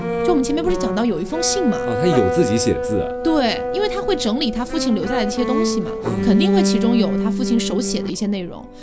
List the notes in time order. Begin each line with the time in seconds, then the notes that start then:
0.00 A#3
0.66 F#3
1.31 B3
4.69 C4
5.04 B3
5.37 A3
6.07 G3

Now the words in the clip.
就我们前面不是讲到有一封信嘛？哦，他有自己写字。对，因为他会整理他父亲留下来的一些东西嘛，肯定会其中有他父亲手写的一些内容，